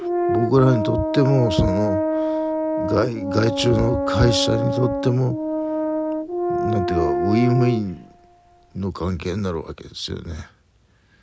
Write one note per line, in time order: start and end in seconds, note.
0.00 0.51 F4
0.51 3.12 D#4
3.13 5.22 C#4
5.26 6.27 D#4
6.27 7.84 F4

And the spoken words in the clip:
僕らにとってもその外外注の会社にとってもなんていうかウィンウィンの関係になるわけですよね。